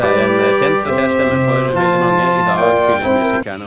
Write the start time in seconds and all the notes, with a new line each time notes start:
0.00 G3 G4 B4 D5
0.85 C4 C5 E5
1.30 C3
1.73 F3 F4 A5
2.46 E5
2.57 A#3 D5 G5
3.01 C4 E4 C5
3.22 A#4